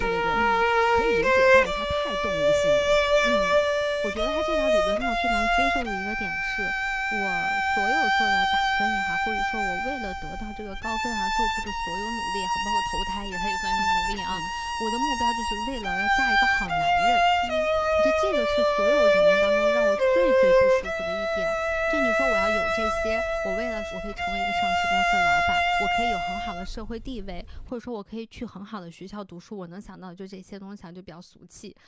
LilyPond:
\new Staff \with { instrumentName = "violin" } { \time 4/4 \tempo 4 = 72 ais'4. c''8 d''2~ | d''4 dis''4 f''4 g''4~ | g''1~ | g''4 a''4 ais''2 |
a''4 ais''2 g''4 | f''4 dis''4 d''2 | c''4 e''2.~ | e''4 f''2. | }